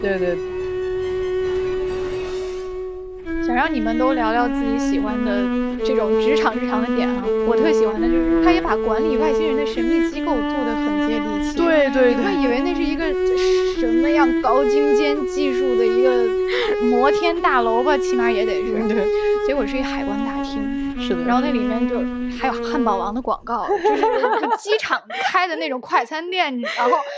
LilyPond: \new Staff \with { instrumentName = "viola" } { \time 4/4 \tempo 4 = 83 fis'1~ | fis'8 e'8 dis'4 cis'4 b4 | a4 b4 a4 e4 | a4. e'8 d'2 |
cis'2 fis'4 e'4 | gis'4 fis'2 gis'4 | fis'2 gis'4 cis'4~ | cis'4 b2 ais4 | }